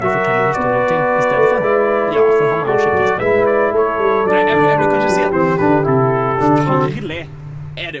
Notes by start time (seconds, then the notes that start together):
0.00 F#3 F#4 A#4 E5
0.53 B3 B4 D5
1.35 A3
1.61 G#3 E4
2.12 A3 A4 C#5
2.65 G#3 F#4 D5
2.92 F#3
3.18 G#3 E4 B4 E5
3.46 D5
3.71 A3 A4 C#5
3.98 G3
4.24 F#3 D4 D5
4.52 D3
4.77 G3 G4 B4
5.08 F#3
5.31 E3 C4 C5
5.58 D3 D4 B4
5.83 C3 E4 A4
6.39 D3 D4
6.64 C4 F#4